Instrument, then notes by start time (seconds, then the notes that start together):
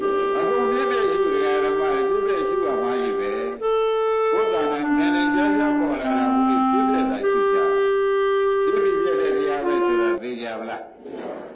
clarinet
0.00 G4
3.59 A4
4.78 D4
5.99 C4
7.19 G4
9.61 F4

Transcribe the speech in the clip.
အကုန်ပြည့်ပြည့်ရှုဒကာဓမ္မတွေပြည့်ပြည့်ရှုရမှာကြီးပဲ။ကိုယ်တဏ္ဍာထင်ထင်ရှားရှားပေါ်လာတာဟုတ်သည်ဖြစ်ပြတာရှုချ။ဖြစ်ပြီးပြတဲ့တရားပဲဆိုတာသိကြပါလား။